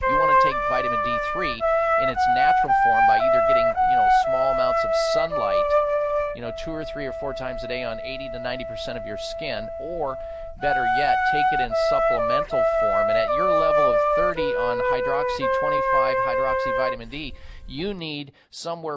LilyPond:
\new Staff \with { instrumentName = "flute" } { \time 4/4 \tempo 4 = 113 c''4 d''2 e''4 | fis''4 g''4 e''4 fis''4 | e''2 d''2 | e''1~ |
e''1 | fis''2 e''4 d''8 e''8~ | e''4 d''2 b'4~ | b'4 c''2. | }